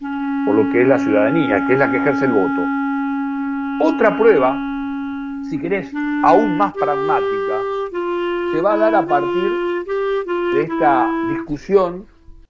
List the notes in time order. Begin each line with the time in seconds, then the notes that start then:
0.00 C#4
5.91 D4
6.74 G4
7.91 F4
8.67 E4
9.06 F4
9.85 G4
10.25 F4
10.66 E4